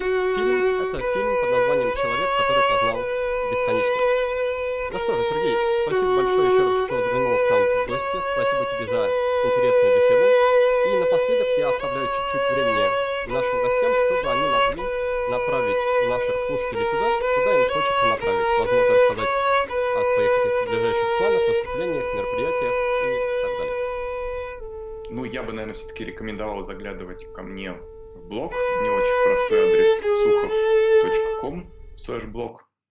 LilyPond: \new Staff \with { instrumentName = "violin" } { \time 4/4 \tempo 4 = 61 fis'4 b'4 cis''4 b'4~ | b'4 ais'4 fis'4 b'4 | cis''4 b'2. | cis''4. b'4 cis''8 b'4~ |
b'4 ais'8 b'8 cis''8 ais'8 b'8 cis''8 | b'4 ais'4 b'2~ | b'4 a'2.~ | a'4 b'4 a'8 gis'8 a'4 | }